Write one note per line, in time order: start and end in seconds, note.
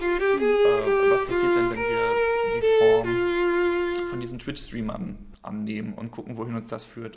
0.00 0.19 F4
0.19 0.40 G4
0.40 0.83 G#4
0.84 1.27 G4
1.30 1.73 F4
1.75 2.60 A#4
2.60 3.04 A4
3.04 4.34 F4